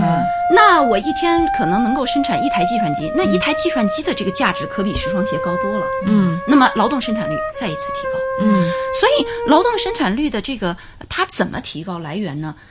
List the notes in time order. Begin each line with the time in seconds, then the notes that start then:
0.00 F5
1.01 G5
2.04 F5
3.00 D#5
4.02 C#5
5.02 C5
6.00 C#5
7.01 D#5
7.53 C#5
8.02 C5
9.02 A#4